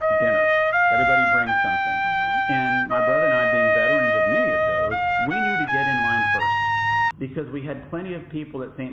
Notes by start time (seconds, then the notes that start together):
0.00 D#5
0.72 F5
1.46 G5
2.89 D#5
4.90 F5
5.29 F#5
5.67 G#5
6.39 A#5